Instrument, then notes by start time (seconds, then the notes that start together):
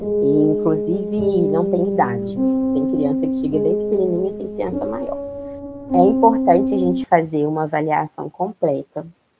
tuba
0.00 G#3
1.18 G3
2.36 C4
3.51 G#3
4.72 C#4
5.89 C4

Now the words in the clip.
e inclusive não tem idade. Tem criança que chega bem pequenininha, tem criança maior é importante a gente fazer uma avaliação completa.